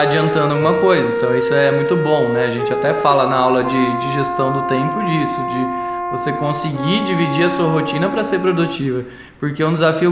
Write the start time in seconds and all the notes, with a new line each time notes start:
0.00 G#4
0.53 A#4
2.58 G#4
3.09 F#4
3.63 F4
6.72 C#4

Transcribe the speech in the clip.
adiantando alguma coisa. Então isso é muito bom, né? A gente até fala na aula de, de gestão do tempo disso, de você conseguir dividir a sua rotina para ser produtiva. Porque um desafio